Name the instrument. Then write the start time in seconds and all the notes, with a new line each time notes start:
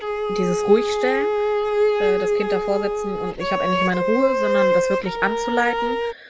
violin
0.00 G#4
3.39 C#5
3.91 C5
5.04 A#4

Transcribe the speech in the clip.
dieses Ruhigstellen, äh, das Kind davor setzen und ich habe endlich meine Ruhe, sondern das wirklich anzuleiten